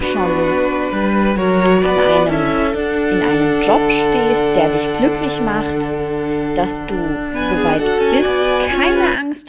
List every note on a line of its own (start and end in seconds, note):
0.00 0.90 B3
0.00 1.37 D4
0.00 0.91 F#4
0.00 1.36 B4
0.91 1.36 G3
0.91 1.37 B4
1.36 1.82 F#3
1.36 2.27 F#4
1.36 1.81 A#4
1.36 1.82 C#5
1.81 2.28 B3
1.81 2.27 B4
1.81 2.28 D5
2.27 2.74 C#4
2.27 2.73 E4
2.27 7.31 A4
2.27 2.76 E5
2.73 7.31 D4
2.73 3.66 D4
2.73 7.34 F#5
3.67 6.87 D3
6.91 7.98 D4
7.31 7.77 B3
7.31 7.55 B4
7.31 7.78 G#5
7.55 7.78 G#4
7.78 8.70 F#4
7.78 8.21 A4
7.78 8.00 F#5
7.98 8.21 C#4
7.98 9.15 G#5
8.21 8.69 B3
8.21 8.67 D5
8.69 9.15 C#4
8.69 9.16 F4
8.69 8.94 C#5
8.94 9.16 B4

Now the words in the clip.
schon an einem, in einem Job stehst, der dich glücklich macht, dass du so weit bist, keine Angst